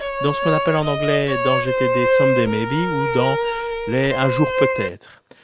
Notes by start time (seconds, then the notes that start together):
0.00 C#5
0.82 D#5
1.26 C#5
1.65 C5
2.45 A#4
4.08 C5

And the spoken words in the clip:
dans ce qu'on appelle en anglais dans GTD Someday Maybe ou dans les Un jour peut-être.